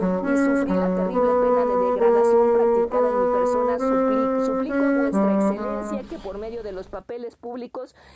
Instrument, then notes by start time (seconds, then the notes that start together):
bassoon
0.00 F#3
0.21 C#4
0.67 F#3
1.12 B3
1.98 A#3
2.89 B3
3.78 C4
4.67 C#4
5.11 G3
5.54 G#3